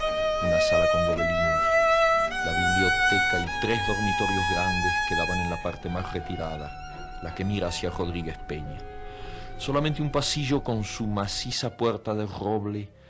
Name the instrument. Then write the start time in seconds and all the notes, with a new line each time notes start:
violin
0.00 D#5
1.17 E5
2.30 F#5
3.46 G#5
5.75 F#5